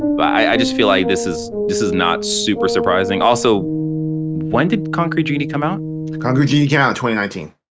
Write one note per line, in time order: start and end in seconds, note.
0.00 0.51 D4
0.53 1.02 C4
1.02 1.51 A#3
1.51 2.52 G#3
2.55 3.55 A#3
3.55 6.61 D#3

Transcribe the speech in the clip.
but I, I just feel like this is this is not super surprising also when did concrete genie come out Concrete Genie came out in 2019.